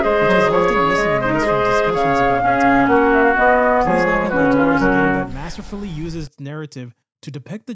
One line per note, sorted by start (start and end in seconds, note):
0.00 0.27 G#3
0.00 1.19 G#4
0.00 0.51 C5
0.00 0.50 D#5
0.27 0.49 F#3
0.49 0.72 F3
0.49 1.20 C#5
0.49 0.95 C#5
0.72 0.96 C#3
0.95 1.93 G#3
0.95 1.90 D#5
1.20 1.42 D#4
1.20 1.32 C5
1.34 1.45 A#4
1.42 2.37 G#4
1.42 1.93 C5
1.93 2.43 C#3
1.93 2.40 C#5
1.93 2.86 F5
2.39 3.34 C#4
2.39 2.87 C#4
2.39 2.89 G#4
2.86 3.35 A#3
2.86 3.84 F#4
2.86 3.10 F#5
3.13 3.22 E5
3.22 3.34 F5
3.34 4.06 B3
3.34 3.86 B3
3.34 3.83 D#5
3.84 4.32 F3
3.84 4.29 G#4
3.84 4.29 C#5
4.09 4.32 G#3
4.29 4.79 C#3
4.29 5.27 C#4
4.29 4.53 F#4
4.29 4.77 B4
4.56 4.80 F4
4.78 5.27 F#3
4.78 5.27 F#4
4.78 5.26 A#4